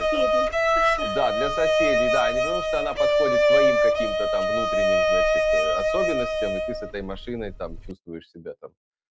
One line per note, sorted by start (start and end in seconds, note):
0.00 0.49 D#5
0.52 0.97 E5
0.97 2.94 D#5
2.96 3.94 D5
3.94 6.89 D#5